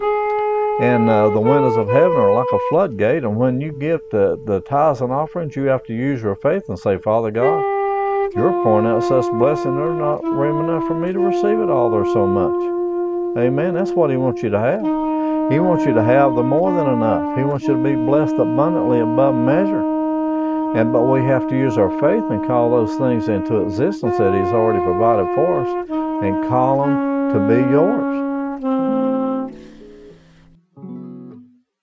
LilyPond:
\new Staff \with { instrumentName = "saxophone" } { \time 4/4 \tempo 4 = 65 gis'4. a'8 b'4 a'4~ | a'1 | g'4 f'2 e'4 | f'1 |
dis'2 d'4 dis'4~ | dis'1~ | dis'2 f'2 | dis'4 cis'2 c'4 | }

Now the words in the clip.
And uh, the windows of heaven are like a floodgate. And when you give the, the tithes and offerings, you have to use your faith and say, Father God, you're pouring out such blessing, there's not room enough for me to receive it all. There's so much. Amen. That's what He wants you to have. He wants you to have the more than enough. He wants you to be blessed abundantly above measure. And but we have to use our faith and call those things into existence that He's already provided for us and call them to be yours.